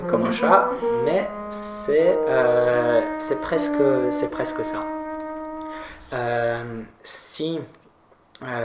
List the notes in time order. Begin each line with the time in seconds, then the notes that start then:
0.00 F3
0.36 B3
0.80 A#3
1.16 G#3
1.96 D#3
2.72 D#4
3.52 D4
4.31 D#4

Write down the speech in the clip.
Comme un chat, mais c'est c'est presque, presque ça. si